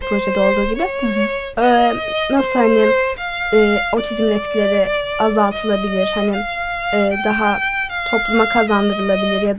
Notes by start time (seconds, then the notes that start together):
0.01 C5
0.75 C#5
1.61 D#5
2.36 C5
3.17 F5
3.97 D5
5.51 D#5
6.32 F5
7.10 G5
7.89 F5
8.67 D#5